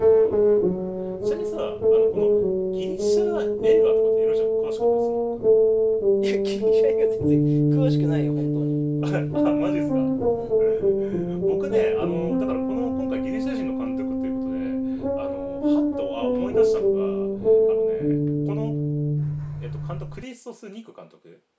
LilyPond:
\new Staff \with { instrumentName = "tuba" } { \time 4/4 \tempo 4 = 100 a8 gis8 fis4 gis4 a8 gis8 | fis4 gis4 a2 | ais4 a4 g4 a4 | d2.~ d8 d'8~ |
d'8 c'8 ais8 a8 g8 f8 g8 a8 | f8 c'2.~ c'8~ | c'4 cis'4 d'8 cis'8 b8 a8 | g4 a4 d2 | }